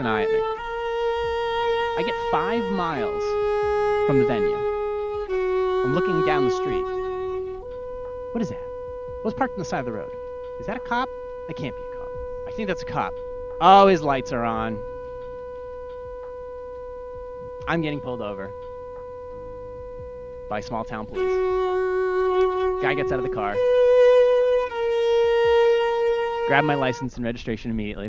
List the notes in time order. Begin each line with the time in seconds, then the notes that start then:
0.00 A4
0.57 A#4
2.94 G#4
5.27 F#4
7.60 B4
21.15 F#4
23.53 B4
24.69 A#4